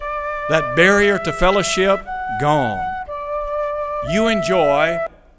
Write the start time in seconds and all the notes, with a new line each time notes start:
0.00 D5
1.01 E5
2.04 F#5
3.06 D5
4.06 E5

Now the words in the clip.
That barrier to fellowship, gone. You enjoy